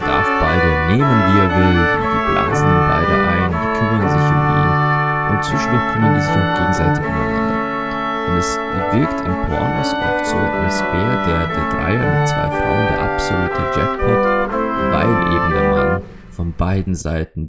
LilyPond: <<
  \new Staff \with { instrumentName = "oboe" } { \time 4/4 \tempo 4 = 120 d''2 e''4 fis''4 | e''4 d''2 cis''4 | d''2. e''4 | fis''2 e''2~ |
e''2. fis''4~ | fis''4 e''2. | fis''4 g''4 f''4 e''4 | d''4 c''4 d''2 | }
  \new Staff \with { instrumentName = "trumpet" } { \time 4/4 a'4 b'4 a'4. d''8 | cis''4 a'4 b'4 a'4~ | a'1~ | a'1~ |
a'1 | b'2. a'4~ | a'4 g'2.~ | g'8 f'8 e'4 a'4 g'8 f'8 | }
  \new Staff \with { instrumentName = "trombone" } { \time 4/4 fis'2 e'4 d'8 a'8~ | a'8 g'8 fis'4 g'8. fis'16 e'4 | fis'2. cis'4 | d'2 cis'2~ |
cis'4. d'8 e'8 cis'8 d'4~ | d'2. cis'4 | d'2. c'4 | b4 c'2 b4 | }
  \new Staff \with { instrumentName = "double bass" } { \time 4/4 d'8 cis'8 b4 cis'4 d'4 | a4 d4 g4 a4 | d2. a4 | d8 e8 fis8 d8 a2~ |
a4. b8 cis'8 a8 d'8 cis'8 | b8 a8 g8 fis8 g8 e8 a4 | d4 b2 c'4 | g4 a8 g8 f4 g4 | }
>>